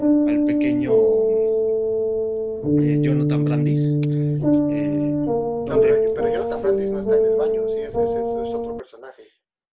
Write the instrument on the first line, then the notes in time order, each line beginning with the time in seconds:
tuba
0.00 D4
0.86 A3
2.64 D3
4.42 D4
5.27 A#3
5.73 A3
6.18 A#3
6.62 G3
7.05 A3
7.93 A#3